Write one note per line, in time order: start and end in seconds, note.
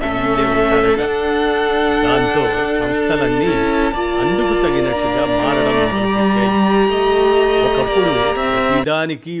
0.00 0.98 A3
0.00 0.96 C#4
0.00 3.93 A4
0.00 0.97 E5
0.96 3.42 D4
0.96 3.44 D4
0.96 2.94 F#5
2.95 4.91 A5
3.44 3.92 C#4
3.44 3.94 E4
3.92 5.40 A#3
3.92 4.93 F4
3.92 6.88 D5
4.91 5.91 D4
4.91 8.84 A#5
5.41 5.90 A3
5.91 6.88 G3
5.91 8.84 G4
6.88 7.87 A3
6.88 7.86 D#5
7.86 8.35 A#3
7.86 8.35 D5
8.35 8.84 C4
8.35 8.84 E5